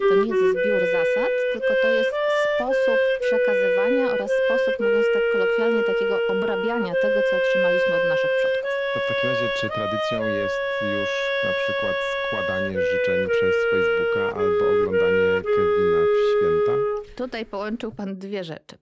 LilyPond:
\new Staff \with { instrumentName = "clarinet" } { \time 4/4 \tempo 4 = 113 g'8 fis'8 b'2 c''4 | d''4 c''4 b'2 | c''4 ais'2.~ | ais'4 c''2.~ |
c''16 cis''2 dis''4 cis''8.~ | cis''1 | b'4 ais'2 gis'4 | ais'4 gis'2. | }